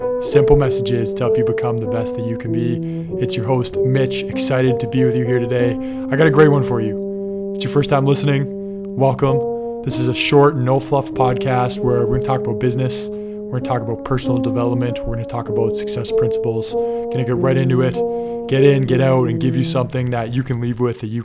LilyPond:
\new Staff \with { instrumentName = "tuba" } { \time 4/4 \tempo 4 = 97 b8 a8 g4 a4 b4 | e4 fis4 g4 c'8 ais8 | a8 b8 c'4 g2~ | g2. ais4 |
dis'2 g4 gis4~ | gis2 cis'4 c'4 | cis'4 gis4 a4 ais4 | f4 ais4 g8 f8 e4 | }